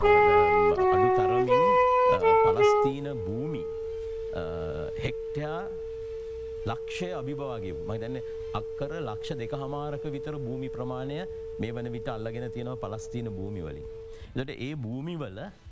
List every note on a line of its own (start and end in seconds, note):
0.01 0.73 G#4
0.73 1.46 F#4
1.47 2.19 B4
2.19 2.55 A4
2.55 2.91 G#4
2.91 14.25 A4